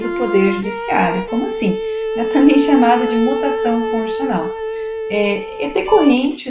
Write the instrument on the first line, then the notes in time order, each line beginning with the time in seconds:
violin
0.00 F4
0.63 A#4
1.27 A4
5.85 D5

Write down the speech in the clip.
do poder judiciário. Como assim? É também chamado de mutação constitucional é, é decorrente